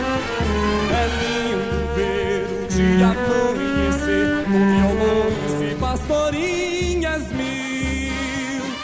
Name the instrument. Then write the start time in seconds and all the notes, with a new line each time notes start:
cello
0.00 C4
0.23 A#3
0.45 G#3
0.92 A#3
2.68 F#3
3.14 B3
3.55 C#4
3.99 D4
4.45 G3
4.89 A3
5.34 D3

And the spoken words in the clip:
É lindo ver o dia amanhecer com violões e pastorinhas mil,